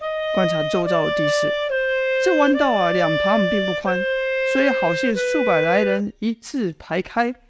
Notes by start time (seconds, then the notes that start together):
0.00 D#5
0.85 D5
1.70 C5
2.54 D5
3.85 C5
5.14 B4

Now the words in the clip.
观察周遭的地势。这弯道啊，两旁并不宽，所以郝宪数百来人一字排开。